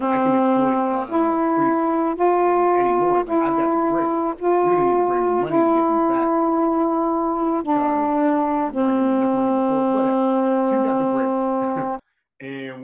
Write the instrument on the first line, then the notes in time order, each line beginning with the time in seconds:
saxophone
0.00 C4
1.08 E4
2.15 F4
3.24 E4
4.38 F4
5.46 E4
7.63 D4
8.71 C4